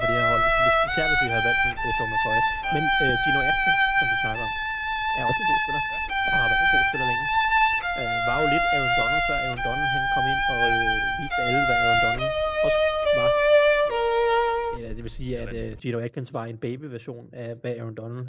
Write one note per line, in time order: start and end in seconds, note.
0.00 0.87 E5
0.87 1.28 F#5
1.28 1.72 G5
1.76 2.62 A5
2.62 4.34 G5
4.34 6.08 A5
6.08 6.93 G5
6.93 7.80 A5
7.82 9.56 F5
9.56 11.30 G5
11.30 12.17 F5
12.18 13.05 D#5
13.05 13.89 D5
13.89 14.76 A#4